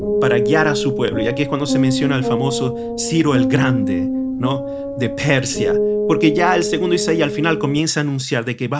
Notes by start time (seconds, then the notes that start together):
0.00 G#3
1.12 C#4
1.67 C4
2.22 A#3
3.31 C4
4.41 C#4
5.55 G#3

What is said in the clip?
para guiar a su pueblo. Y aquí es cuando se menciona el famoso Ciro el Grande, ¿no? De Persia, porque ya el segundo Isaías al final comienza a anunciar de que va